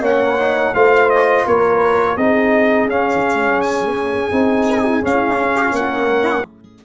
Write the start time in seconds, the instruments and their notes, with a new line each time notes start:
0.00 tuba A#3, trombone C#4, horn C#5, trumpet F#5
0.38 trombone D#4
0.74 tuba A3, trombone F4, horn C5, trumpet F5
1.09 trumpet D#5
1.46 tuba A#3, horn A#4, trumpet C#5
2.16 tuba C4, trombone D#4, horn G#4, trumpet D#5
2.87 tuba C#4, trombone C#4, trumpet F5
3.61 trumpet G#5
4.31 tuba C4, trombone D#4
5.01 trombone C#4, tuba C#4, trumpet F5
5.72 tuba A#3, horn A#4, trumpet F#5